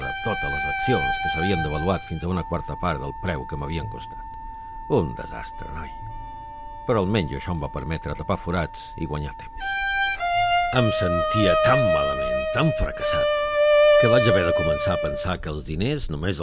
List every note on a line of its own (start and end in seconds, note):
0.00 2.24 G5
2.24 9.60 A5
9.60 10.16 G5
10.19 10.74 F5
10.74 13.00 D#5
13.00 15.26 D5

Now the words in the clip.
de totes les accions que s'havien devaluat fins a una quarta part del preu que m'havien costat. Un desastre, noi. Però almenys això em va permetre tapar forats i guanyar temps. Em sentia tan malament, tan fracassat, que vaig haver de començar a pensar que els diners només